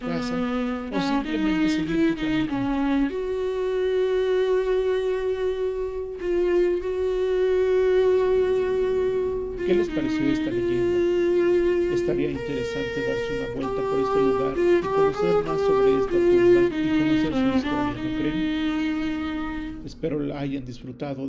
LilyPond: \new Staff \with { instrumentName = "viola" } { \time 4/4 \tempo 4 = 97 b4. cis'8 dis'4 e'8 dis'8 | cis'4 fis'2.~ | fis'2 f'4 fis'4~ | fis'2.~ fis'8 f'8 |
dis'4 f'2. | ais'2 g'4. f'8 | g'8 gis'8 g'4 f'4 dis'4 | c'8 d'8 dis'2. | }